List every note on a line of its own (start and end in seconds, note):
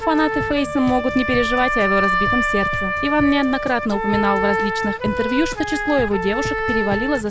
0.00 0.55 A4
0.55 3.88 D5
3.90 4.99 A4
4.99 5.55 B4
5.55 6.11 G#4
6.12 7.23 A4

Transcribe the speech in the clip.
фанаты Фейса могут не переживать о его разбитом сердце. Иван неоднократно упоминал в различных интервью, что число его девушек перевалило за